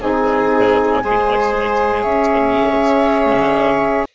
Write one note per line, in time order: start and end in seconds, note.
0.00 1.03 C4
0.00 1.01 D#4
0.00 1.02 G#4
0.00 2.02 G#5
1.01 2.04 G#3
1.01 4.06 G#4
1.01 2.03 C5
2.02 4.06 C#4
2.02 4.06 C#5
2.02 4.05 E5